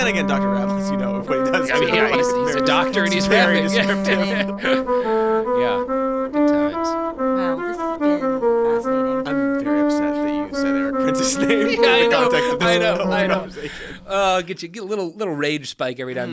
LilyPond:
\new Staff \with { instrumentName = "bassoon" } { \time 4/4 \tempo 4 = 143 g2. c'4 | b8 a8 b4 c'4 g4~ | g2. c'8 b8 | a4 b4 c'4 d'4 |
e'4 c'4 f'8 e'8 d'8 c'8 | ais4 c'4 cis'4 d'4~ | d'4 cis'4 c'4 cis'4 | ais4 b4 f4 fis4 | }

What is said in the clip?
then again, Doctor Rapp lets you know what he does. I mean, too. yeah, Like, he's, he's very a doctor and he's very rapping. descriptive. yeah. Good times. Wow, this has been fascinating. I'm very upset that you said Erik Prince's name in Yeah, I the know. context of this I know. whole I know. conversation. Uh, get you get a little little rage spike every time Mm.